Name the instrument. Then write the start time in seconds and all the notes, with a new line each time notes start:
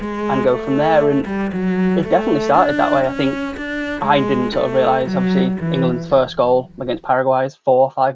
cello
0.00 G#3
0.48 A3
1.25 G3
1.53 F#3
2.04 A3
2.54 D4
3.04 C#4
3.56 D4
4.01 G#3
4.54 A3
5.06 F#3
5.60 E3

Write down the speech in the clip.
and go from there. And it definitely started that way. I think I didn't sort of realise, obviously, England's first goal against Paraguay is four or five